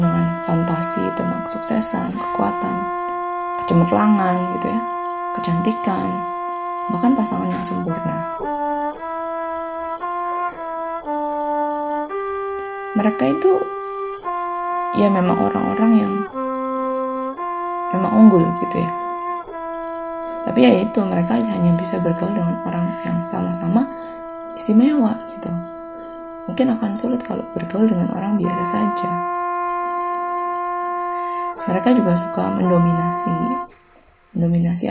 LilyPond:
\new Staff \with { instrumentName = "trombone" } { \time 4/4 \tempo 4 = 57 e'2 f'2~ | f'2.~ f'8 e'8 | d'8 e'4 f'8 e'8 d'4 g'8~ | g'4. f'4 g'4 c'8~ |
c'8 f'2 e'4.~ | e'1~ | e'2. f'4~ | f'2 e'4 f'4 | }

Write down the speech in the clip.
dengan fantasi tentang kesuksesan, kekuatan, kecemerlangan gitu ya, kecantikan, bahkan pasangan yang sempurna. Mereka itu ya memang orang-orang yang memang unggul gitu ya. Tapi ya itu mereka hanya bisa bergaul dengan orang yang sama-sama istimewa gitu. Mungkin akan sulit kalau bergaul dengan orang biasa saja mereka juga suka mendominasi mendominasi